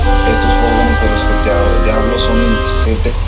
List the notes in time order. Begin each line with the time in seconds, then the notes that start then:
0.00 B3 D4 G4 G5
0.96 C4 D#4 D#5
1.46 F4
1.91 G4 C5